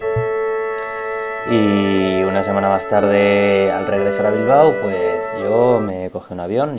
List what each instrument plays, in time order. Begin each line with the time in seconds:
0.00 tuba A3, trombone A4, horn C#5, trumpet E5
1.47 tuba B3, horn D5
1.97 tuba C#4, horn E5
2.93 tuba D4, horn D5, trumpet F#5
3.94 tuba G3, trombone B4, trumpet E5
4.90 tuba A3, trombone A4, horn C#5
5.40 trombone G4